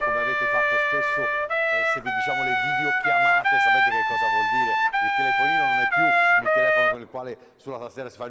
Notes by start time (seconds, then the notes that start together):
0.00 D5
1.49 E5
2.05 F#5
3.03 F5
3.44 G5
3.91 A5
4.92 G5
5.91 F5
6.44 D#5